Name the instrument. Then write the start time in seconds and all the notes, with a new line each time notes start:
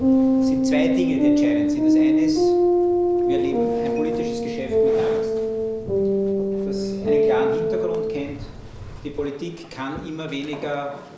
tuba
0.00 C4
1.18 D4
1.76 D#4
2.35 F4
3.51 A#3
4.69 A3
5.87 G3
7.03 A3